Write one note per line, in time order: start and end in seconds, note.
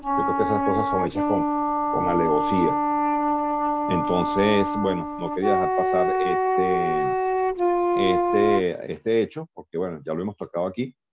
0.00 1.07 C#4
1.11 5.39 D4
5.39 7.53 F#4
7.54 8.61 F4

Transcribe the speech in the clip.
Yo creo que esas cosas son hechas con, con alevosía. Entonces, bueno, no quería dejar pasar este, este, este hecho, porque bueno, ya lo hemos tocado aquí.